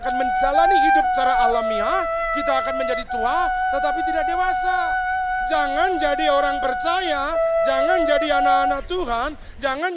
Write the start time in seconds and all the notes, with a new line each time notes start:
0.00 F#5
0.52 G5
1.02 F#5
1.51 E5
3.07 F#5
7.28 E5
8.26 F#5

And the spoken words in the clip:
akan menjalani hidup secara alamiah, kita akan menjadi tua tetapi tidak dewasa. Jangan jadi orang percaya, jangan jadi anak-anak Tuhan, jangan